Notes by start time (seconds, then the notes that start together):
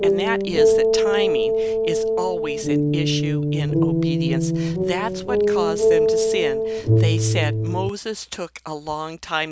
0.00 G3
0.55 A3
2.63 D3
3.72 E3
4.74 F#3
5.27 G#3
5.78 A3
6.86 A2